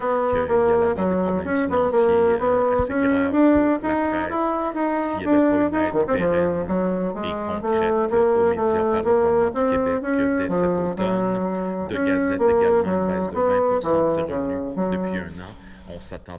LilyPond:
\new Staff \with { instrumentName = "bassoon" } { \time 4/4 \tempo 4 = 126 b4 ais4 fis4 cis'8 b8 | ais4 b4 cis'4 d'4 | dis'4 e'4 dis'4 d'4 | dis'8 dis16 c'16 f4 fis4 gis4 |
a4 ais4 a4 ais4 | c'4 cis'4 f4 fis4~ | fis4 cis'4 ais4 fis4 | b4 e4 cis4 fis4 | }